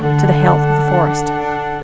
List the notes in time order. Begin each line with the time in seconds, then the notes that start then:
0.00 D3 D4 A4 F#5
1.38 D4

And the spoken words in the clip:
to the health of the forest?